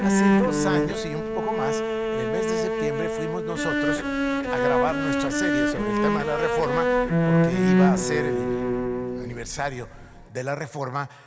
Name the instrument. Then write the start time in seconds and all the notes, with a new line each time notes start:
cello
0.00 G3
0.44 D3
0.91 A3
3.56 D4
4.00 C#4
4.44 B3
4.89 C#4
5.30 D4
5.77 G#3
6.20 A#3
6.63 B3
7.09 E3
7.51 F#3
7.96 B2